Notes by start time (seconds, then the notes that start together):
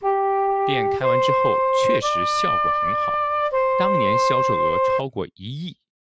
0.01 G4
1.00 C5
2.01 D5
3.51 C5